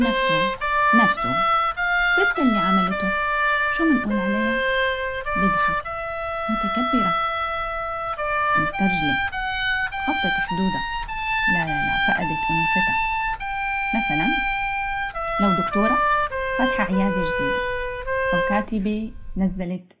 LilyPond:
\new Staff \with { instrumentName = "oboe" } { \time 4/4 \tempo 4 = 103 c''4 d''4 e''4 f''4 | e''4 d''2 c''4~ | c''4 d''4 e''2~ | e''2 d''4 g''4 |
fis''4 g''4 ais''4 a''4 | g''4 a''2 g''4~ | g''2 e''4 d''4 | c''4 b'2 c''4 | }